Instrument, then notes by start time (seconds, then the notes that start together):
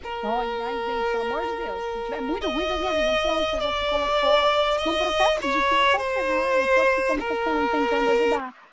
violin
0.03 A#4
2.41 D#5
3.60 D5
4.78 D#5
5.41 C#5
5.97 C5
7.19 A#4